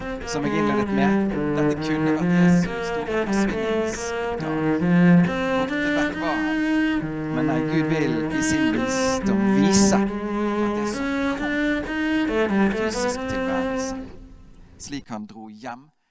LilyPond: \new Staff \with { instrumentName = "cello" } { \time 4/4 \tempo 4 = 137 c'8 ais8 gis4 g4 d4 | dis4 f4 ais4 a8 g8 | a4 ais4 dis4 f4 | c'4 d'4 dis'2 |
dis2. dis'4 | c'4 g2 gis4~ | gis4 cis'4 d'4 dis'4 | a8 g8 a8 b8 c'2 | }